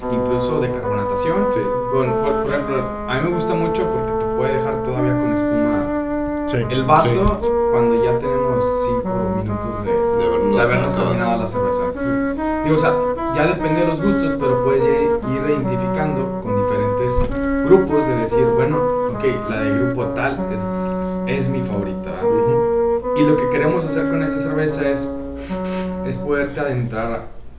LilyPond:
\new Staff \with { instrumentName = "bassoon" } { \time 4/4 \tempo 4 = 73 b,4 b4. a8 gis4 | a2 d'2 | gis4 ais4 b4 fis8 gis8 | ais4 fis4 b8 cis'8 dis'8 b8 |
e'8 dis'8 cis'8 b8 ais8 gis8 fis4 | b4 cis'8. dis'8 ais8 b8 gis8 cis'16~ | cis'16 cis8 fis2~ fis16 ais4 | b4 cis'4 cis4 fis4 | }